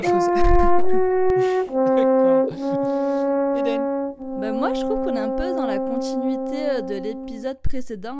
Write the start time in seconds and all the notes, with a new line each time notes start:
0.02 F4
0.83 F#4
1.67 C4
2.51 C#4
4.17 C4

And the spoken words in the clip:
grand chose. D'accord. Eden. Bah moi je trouve qu'on est un peu dans la continuité euh, de l'épisode précédent,